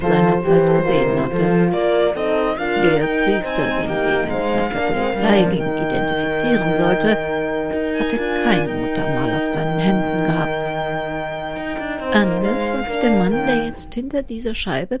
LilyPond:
<<
  \new Staff \with { instrumentName = "violin" } { \time 4/4 \tempo 4 = 140 c''1 | d''4 dis''4 f''4 g''4 | gis''4 g''4 f''2~ | f''4 g''2.~ |
g''2~ g''8 gis''4.~ | gis''16 g''2.~ g''8.~ | g''1~ | g''4 f''2 g''4 | }
  \new Staff \with { instrumentName = "horn" } { \time 4/4 a'4 g'8 a'8 ais'4 a'4 | ais'4 a'4 ais'2 | c''4 g'4 c''4 ais'4~ | ais'1~ |
ais'1~ | ais'1~ | ais'1 | c''2 ais'2 | }
  \new Staff \with { instrumentName = "horn" } { \time 4/4 f'4 g'4 f'8 e'8 f'4~ | f'4 dis'4 f'4 dis'4~ | dis'2. d'8 c'8 | d'4 dis'2.~ |
dis'2. f'4~ | f'16 dis'2.~ dis'8.~ | dis'1~ | dis'2 d'4 ais4 | }
  \new Staff \with { instrumentName = "cello" } { \time 4/4 f4 e4 c4 f4 | ais4 c'4 d'4 dis'4 | c'4 ais4 gis4 ais8 gis8 | g8 f8 dis2.~ |
dis2 dis'4 d'4~ | d'16 dis'2 dis4.~ dis16~ | dis2. dis'8 d'8 | c'8 ais8 gis4 ais4 dis4 | }
>>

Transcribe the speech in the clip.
seinerzeit gesehen hatte. Der Priester, den sie, wenn es nach der Polizei ging, identifizieren sollte, hatte kein Muttermal auf seinen Händen gehabt. Anders als der Mann, der jetzt hinter dieser Scheibe